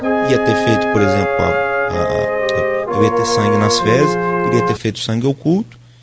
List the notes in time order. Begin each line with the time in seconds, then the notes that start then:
0.00 C4 G#4 D#5 G#5
0.95 C#4 C#5 F5
1.91 G#3 C5 D#5
2.39 G4
2.86 A#3 F4 A#4 C#5
3.78 F3 G#4 C5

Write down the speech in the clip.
ia ter feito, por exemplo, a, a, eu, eu ia ter sangue nas fezes, iria ter feito sangue oculto,